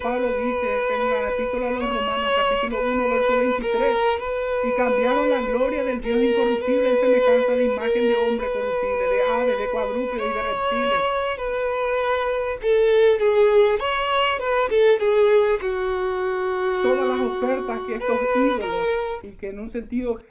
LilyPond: \new Staff \with { instrumentName = "violin" } { \time 4/4 \tempo 4 = 100 b'2. cis''4~ | cis''8 b'4. ais'4 b'4~ | b'2 ais'4 b'4~ | b'4 ais'4 b'2~ |
b'4 cis''2 b'4~ | b'4 a'4 gis'4 cis''4 | b'8 a'8 gis'4 fis'2~ | fis'2 b'4 ais'4 | }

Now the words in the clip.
Pablo dice en la epístola a los Romanos capítulo 1 verso 23. Y cambiaron la gloria del Dios incorruptible en semejanza de imagen de hombre corruptible, de aves, de cuadrúpedos y de reptiles. Todas las ofertas que estos ídolos y que en un sentido